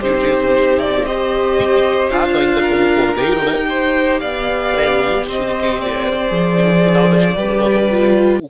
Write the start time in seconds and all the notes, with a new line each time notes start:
0.00 C4 D#4 G4 C5
0.79 D5
1.05 G4 C5 D#5
2.09 D4 F4 F5
2.60 A#4
3.16 D#4 G4 G5
3.68 C5
4.19 B3 D5 F5
5.27 C4 C5 D#5
5.81 D5
6.28 F3 G#4
7.35 G3 G4 B4
7.90 F4